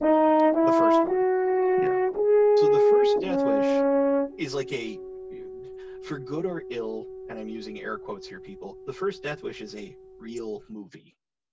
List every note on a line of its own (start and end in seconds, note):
0.00 0.54 D#4
0.54 1.06 E4
1.06 2.13 F#4
2.14 3.21 G#4
3.23 4.29 C#4
4.29 10.72 F#4